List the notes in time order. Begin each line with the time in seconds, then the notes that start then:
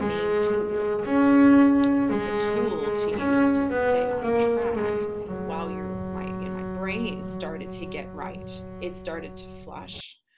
0.00 G#3
1.05 C#4
2.09 G#3
3.19 C#4
3.69 B3
4.22 A#3
4.75 G#3
5.27 F#3